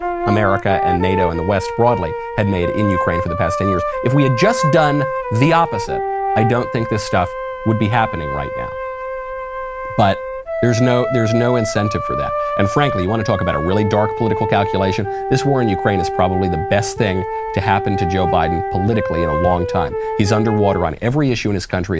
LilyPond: \new Staff \with { instrumentName = "flute" } { \time 4/4 \tempo 4 = 92 f'4 g'8 a'8 ais'2 | c''4 d''4 c''2 | b'8 ais'8 g'4 c''2~ | c''1 |
e''2 d''2 | cis''4 a'2 g'4~ | g'2 a'4 g'4~ | g'4 c''4 b'8 a'8 gis'4 | }